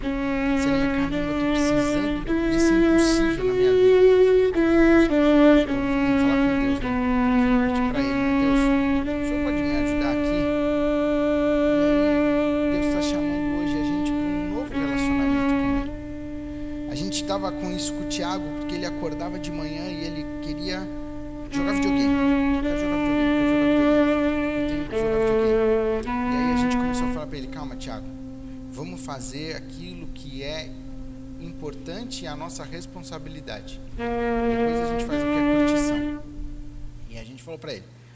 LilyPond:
\new Staff \with { instrumentName = "viola" } { \time 4/4 \tempo 4 = 53 cis'4 d'4 e'4 fis'4 | e'8 d'8 cis'4 b4 cis'4 | d'1~ | d'4 cis'4 d'2~ |
d'2. cis'4 | d'2 a4 b4 | c'1~ | c'2 ais4 d'4 | }